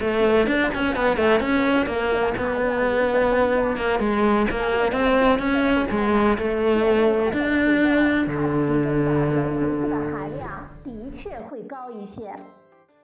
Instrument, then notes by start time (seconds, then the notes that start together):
cello
0.00 A3
0.47 D4
0.74 C#4
0.95 B3
1.16 A3
1.40 C#4
1.86 A#3
2.37 B3
3.76 A#3
3.99 G#3
4.50 A#3
4.92 C4
5.38 C#4
5.90 G#3
6.38 A3
7.33 D4
8.26 D3